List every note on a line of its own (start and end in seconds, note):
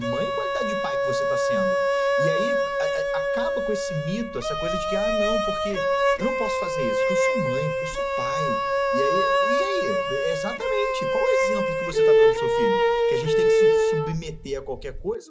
0.00 4.40 C#5
4.40 5.73 D#5
5.74 6.18 C#5
6.19 7.94 C5
7.94 10.59 C#5
10.60 11.92 C5
11.94 12.35 A4
12.35 13.24 A#4
13.25 14.13 A4